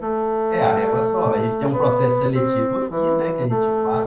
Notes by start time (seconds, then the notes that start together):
0.00 A3
1.71 B3
2.34 C4
2.89 E3
3.48 A3